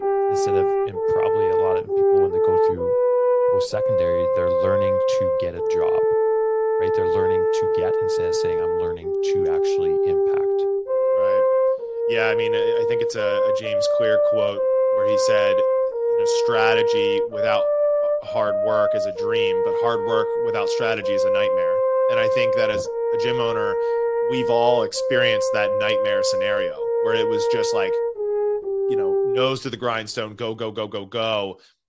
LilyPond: \new Staff \with { instrumentName = "horn" } { \time 4/4 \tempo 4 = 65 g'4 a'4 g'8 a'8 b'4 | c''2 a'2~ | a'4.~ a'16 g'2 c''16~ | c''8. ais'4. c''8 d''4 c''16~ |
c''4~ c''16 ais'4. d''4 dis''16~ | dis''8. ais'2 c''4~ c''16~ | c''8. ais'2~ ais'16 c''4~ | c''4 ais'4. gis'8 g'4 | }